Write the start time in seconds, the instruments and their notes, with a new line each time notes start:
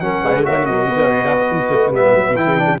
0.00 tuba F#3, trombone C#4, horn A#4, trumpet F#5
0.22 tuba G#3, horn B4
0.43 tuba A#3, trombone F#4, horn C#5, trumpet E5
0.65 tuba F#3, horn A#4, trumpet D#5
0.88 tuba B3, horn B4
1.72 tuba A3
1.91 tuba G3, trombone B3, trumpet E5
2.14 tuba F#3
2.35 tuba E3, trombone E4, trumpet G5
2.58 trombone D4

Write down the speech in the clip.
baie van die mense regtig insit in rugby. So ek dink